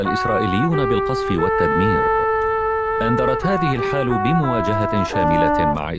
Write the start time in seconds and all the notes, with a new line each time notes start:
0.04 F#4
0.71 G4
1.37 A4
3.42 F#4
3.76 G4
4.09 F#4
4.43 E4
5.11 D4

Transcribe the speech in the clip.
الإسرائيليون بالقصف والتدمير. انذرت هذه الحال بمواجهة شاملة مع